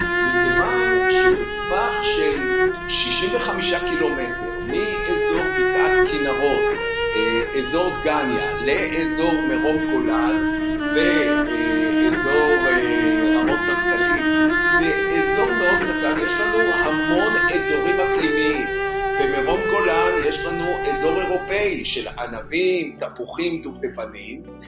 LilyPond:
\new Staff \with { instrumentName = "cello" } { \time 4/4 \tempo 4 = 89 f'4 fis'4 gis'4. fis'8 | f'2. gis'4 | fis'4 gis'4 ais'4 gis'4~ | gis'4 dis'2. |
d'4 dis'4 f'4 dis'4 | f'4 dis'8 f'8 g'4 f'8 dis'8 | f'4 dis'8 f'8 g'4 a'8 g'8~ | g'4 a'4 g'2 | }